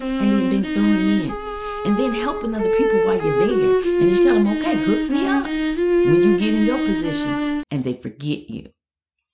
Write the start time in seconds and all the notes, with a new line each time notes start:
0.00 C4
0.62 D#4
1.28 G#4
2.58 A4
3.19 G#4
3.50 F#4
3.83 F4
4.45 D#4
5.11 C#4
5.45 D#4
5.76 F4
6.39 D#4
7.03 D4